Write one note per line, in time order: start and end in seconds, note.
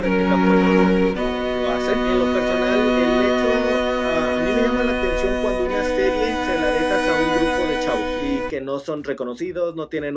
0.00 1.13 F#3
0.00 1.15 C#4
0.00 1.15 A#4
1.14 8.50 B3
1.14 5.67 B3
1.14 5.68 F#4
1.14 5.68 D#5
5.68 8.50 D#4
5.68 8.50 B4
5.68 8.50 F#5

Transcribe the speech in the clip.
ver qué tan bueno lo, lo, lo hace. En lo personal, el hecho, uh, a mí me llama la atención cuando una serie se la dejas a un grupo de chavos y que no son reconocidos, no tienen